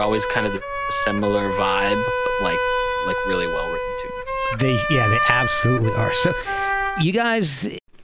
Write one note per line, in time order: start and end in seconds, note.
0.00 0.60 B4
0.60 1.21 C#5
1.21 4.25 B4
4.25 4.56 C5
4.58 5.80 D5
5.83 6.44 B4
6.45 7.04 G4